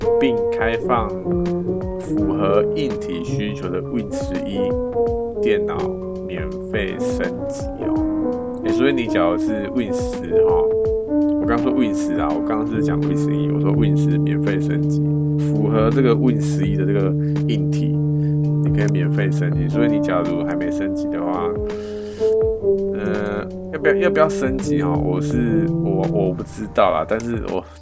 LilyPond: \new Staff \with { instrumentName = "tuba" } { \time 4/4 \tempo 4 = 73 ais4 fis8 f8 fis8 dis8 gis4 | cis4 cis'8 b8 ais8 gis8 fis4~ | fis8 b8 cis'8 dis'8 b8 e'8 dis'8 cis'8 | b8 a4 d'2 d8~ |
d1~ | d1 | d'2 gis4 a8 g8 | fis4 g4 d4 e4 | }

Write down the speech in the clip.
并开放 符合硬体需求的 Win 十一 电脑免费升级哦。哎，所以你假如是 Win 十哈，我刚说 Win 十啊，我刚刚是讲 Win 十一，我说 Win 十免费升级，符合这个 Win 十一的这个 硬体。你可以免费升级，所以你假如还没升级的话，呃，要不要要不要升级哈？我是我我不知道啦，但是我